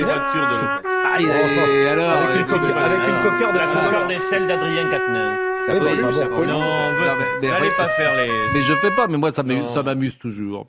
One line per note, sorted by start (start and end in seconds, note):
0.00 0.82 C#4
0.83 1.21 F#4
1.21 2.04 G#4
2.06 2.47 F#4
2.48 4.13 F4
4.15 6.59 F#4
6.59 7.42 B4
7.44 7.85 C#5
7.85 8.26 D#5
8.27 9.10 C#5